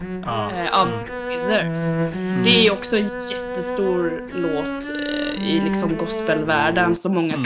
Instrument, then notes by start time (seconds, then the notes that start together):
cello
0.00 F#3
0.27 G#3
0.53 A#3
1.08 B3
1.59 E3
2.13 F#3
2.67 B3
4.31 C#4
4.82 D4
5.36 G3
5.91 A3
6.44 A2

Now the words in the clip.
Ja. eh, av Mm. Withers. Mm. Det är också en jättestor låt eh, i liksom gospelvärlden som många Mm.